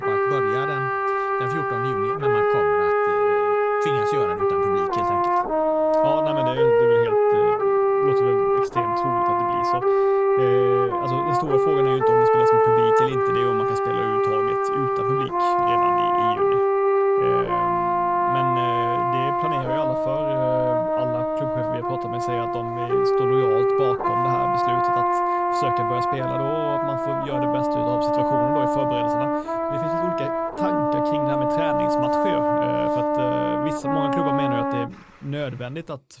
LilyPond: \new Staff \with { instrumentName = "trombone" } { \time 4/4 \tempo 4 = 55 g'2 gis'2 | g'8 f'8 dis'4 ais'8 gis'8 g'4 | f'4 g'4 f'8 g'8 a'4 | g'2 f'4 g'4 |
f'2 dis'2 | f'4 g'4 f'2 | e'4 d'2 e'4 | d'2. cis'4 | }